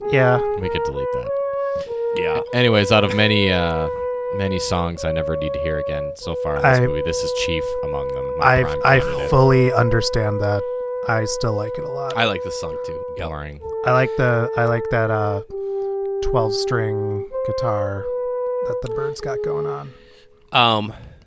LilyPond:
\new Staff \with { instrumentName = "horn" } { \time 4/4 \tempo 4 = 97 gis'4 ais'8 b'8 cis''4 ais'4 | b'1 | cis''2 b'2~ | b'1~ |
b'1~ | b'2 a'2~ | a'4 g'2. | c''4 b'4. a'8 gis'4 | }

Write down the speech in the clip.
yeah. We could delete that. Yeah. Anyways, out of many uh many songs I never need to hear again so far in this I- movie, this is chief among them. My I I candidate. fully understand that. I still like it a lot. I, I like this song too. Yep. boring. like the I like that uh 12 string guitar that the Byrds got going on. Um,